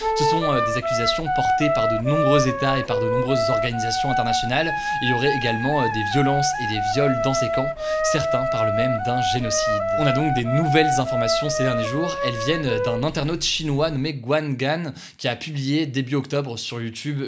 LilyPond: \new Staff \with { instrumentName = "flute" } { \time 4/4 \tempo 4 = 147 a'4 d''4 e''4 fis''4 | e''4 d''4 cis''4 b'4 | e''4 fis''2 gis''4~ | gis''2 a''8 gis''8 fis''4 |
gis''8 fis''8 e''2 dis''4 | e''2 fis''4 dis''4 | e''4 fis''8 e''8 fis''4 e''4 | dis''4 cis''2 b'4 | }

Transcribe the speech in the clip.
Ce sont euh, des accusations portées par de nombreux États et par de nombreuses organisations internationales. Il y aurait également euh, des violences et des viols dans ces camps. Certains parlent même d'un génocide. On a donc des nouvelles informations ces derniers jours. Elles viennent d'un internaute chinois nommé Guan Gan qui a publié début octobre sur YouTube